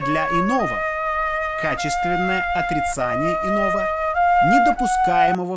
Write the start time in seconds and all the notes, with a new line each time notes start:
0.00 C#5
0.58 D#5
1.76 F5
2.97 D#5
4.14 F5
4.75 F#5